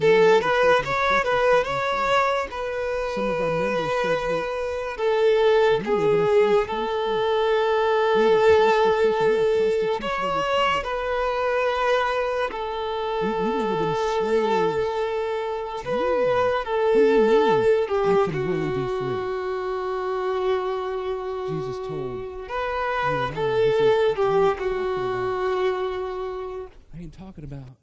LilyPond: \new Staff \with { instrumentName = "violin" } { \time 4/4 \tempo 4 = 72 a'8 b'8 cis''8 b'8 cis''4 b'4~ | b'2 a'4 gis'4 | a'1 | cis''4 b'2 a'4~ |
a'2. b'4 | a'4. g'8 fis'2~ | fis'2. b'4 | a'4 g'8 fis'2~ fis'8 | }